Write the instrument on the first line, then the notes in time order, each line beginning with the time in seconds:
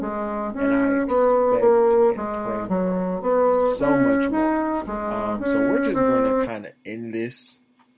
bassoon
0.00 G#3
0.53 C#4
1.07 B3
1.59 A#3
2.16 G#3
2.68 F#3
3.21 B3
3.79 C#4
4.30 D#4
4.86 G#3
5.39 C#4
5.93 C4